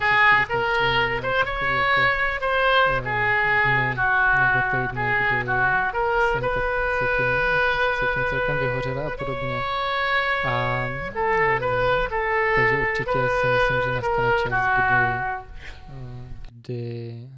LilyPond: \new Staff \with { instrumentName = "oboe" } { \time 4/4 \tempo 4 = 124 gis'4 ais'4. c''8 cis''4~ | cis''4 c''4~ c''16 gis'4.~ gis'16~ | gis'16 fis'2 gis'4 fis'8.~ | fis'16 ais'4 b'2~ b'8.~ |
b'2. cis''4~ | cis''2. a'4 | b'4 a'2 b'4~ | b'4 ais'4 fis'2 | }